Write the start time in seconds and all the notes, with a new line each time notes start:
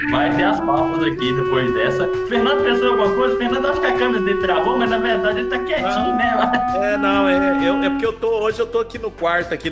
0.00 D4
0.57 E4
1.15 F#4
2.30 G4
3.44 F#4
5.76 B3
6.90 C#4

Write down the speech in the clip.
Vai ter as palmas aqui depois dessa. Fernando pensou em alguma coisa? Fernando, acho que a câmera dele travou, mas na verdade ele tá quietinho, não. né? É, não, é, eu, é porque eu tô, hoje eu tô aqui no quarto aqui